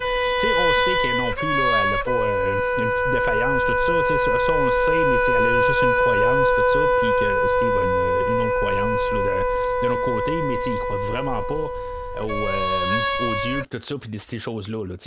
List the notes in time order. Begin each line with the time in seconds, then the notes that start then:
0.00 B4
1.36 C#5
2.05 B4
12.27 C#5